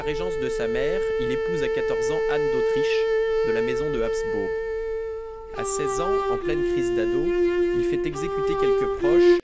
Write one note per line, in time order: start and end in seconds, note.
0.00 5.55 A4
5.55 6.41 G4
6.41 8.13 F4
8.14 8.99 G4
9.00 9.40 F4